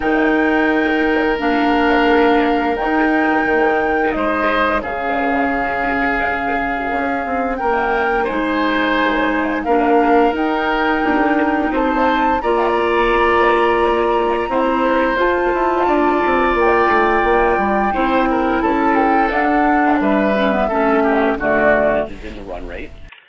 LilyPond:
<<
  \new Staff \with { instrumentName = "flute" } { \time 4/4 \tempo 4 = 87 g''2 f''2 | g''2 dis''4 f''4~ | f''2. g''4 | gis''2 f''4 g''4~ |
g''4 a''4 ais''2~ | ais''2 a''2 | g''2. a''8 g''8 | fis''4 e''2 d''4 | }
  \new Staff \with { instrumentName = "oboe" } { \time 4/4 ais'1~ | ais'2 c''4 gis'4~ | gis'2. ais'4 | c''2 ais'2~ |
ais'4 c''4 d''2~ | d''4 c''2 d''4~ | d''2 c''8 ais'8 a'4~ | a'4 b'4 a'8 g'8 fis'4 | }
  \new Staff \with { instrumentName = "clarinet" } { \time 4/4 dis'2 d'2 | dis'2. cis'4~ | cis'1 | dis'2 d'4 dis'4~ |
dis'2 f'2~ | f'4 e'4 f'2~ | f'2 e'2 | d'4. cis'16 b16 cis'4 a4 | }
  \new Staff \with { instrumentName = "bassoon" } { \time 4/4 dis2 ais2 | dis'4 dis4 gis4 cis4~ | cis2 cis'8 c'8 ais4 | gis2 ais4 dis'4 |
d'4 c'4 ais2~ | ais4 c'4 f'8 e'8 d'8 c'8 | ais8 a8 ais8 g8 c'4 cis'4 | d'4 g4 a4 d4 | }
>>